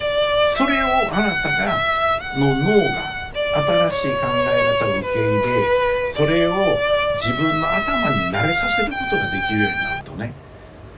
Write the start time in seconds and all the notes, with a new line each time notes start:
0.00 D5
0.54 E5
1.12 F#5
1.66 E5
2.20 F#5
3.35 D5
3.90 C#5
5.01 B4
6.15 D5
7.21 E5
8.33 F5
8.90 G5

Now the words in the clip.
それをあなたがの脳が新しい考え方を受け入れそれを自分の頭に慣れさせることができるようになるとね